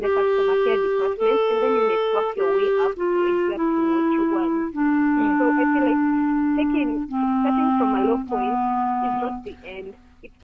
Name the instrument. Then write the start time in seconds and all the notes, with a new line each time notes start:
clarinet
0.00 G4
1.17 A4
2.35 G4
2.96 F4
3.55 E4
4.72 D4
7.08 C4
8.25 B3